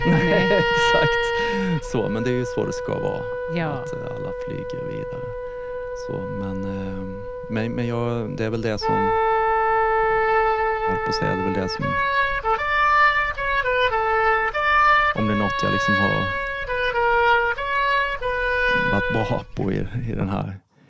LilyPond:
\new Staff \with { instrumentName = "oboe" } { \time 4/4 \tempo 4 = 99 ais'2. b'4~ | b'1~ | b'1~ | b'2~ b'8 a'4.~ |
a'2.~ a'8 cis''8~ | cis''8 a'16 d''4~ d''16 cis''8 b'8 a'4 | d''4 cis''2~ cis''8 b'8 | ais'4 cis''4 b'2 | }